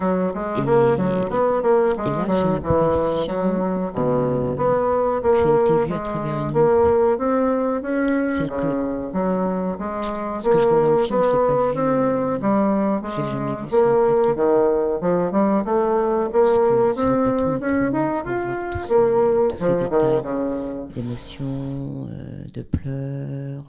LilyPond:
\new Staff \with { instrumentName = "bassoon" } { \time 4/4 \tempo 4 = 92 fis8 gis8 ais8 fis8 b8 ais8 gis8 fis8 | e4 fis4 b,4 b4 | ais4 gis4 ais4 c'4 | cis'4 cis4 fis4 gis4 |
ais4 b4 c'4 g4 | gis4 ais4 dis4 f8 g8 | a4 ais4 c'4 cis'8 dis'8 | f'4 ais4 f8 dis8 cis4 | }